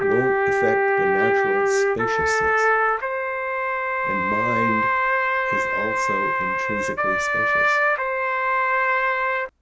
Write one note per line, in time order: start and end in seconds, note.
0.00 1.98 G4
1.98 2.98 A4
3.01 6.97 C5
6.97 7.97 D5
7.97 9.47 C5